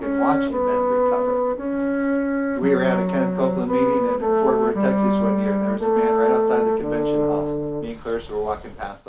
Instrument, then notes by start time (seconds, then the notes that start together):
bassoon
0.00 C#4
0.51 B3
1.56 C#4
2.61 F#3
3.67 B3
4.20 A3
4.74 G3
5.79 A3
6.79 D3